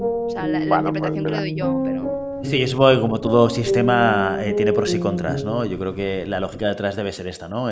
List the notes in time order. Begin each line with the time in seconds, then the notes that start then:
0.00 A#3
0.38 D#3
1.61 C4
2.02 C#4
2.43 C#3
3.22 C#4
3.64 G3
4.46 G#3
4.86 F3
5.27 C#3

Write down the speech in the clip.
sea, la, pues interpretación que le doy yo, pero. Sí, yo supongo que como todo sistema eh, tiene pros y contras, ¿no? Yo creo que la lógica detrás debe ser esta, ¿no?